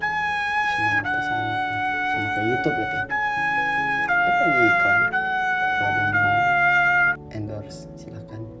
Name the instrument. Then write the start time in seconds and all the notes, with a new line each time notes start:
trumpet
0.00 G#5
1.04 F#5
3.08 G#5
4.08 F5
5.11 F#5
6.13 F5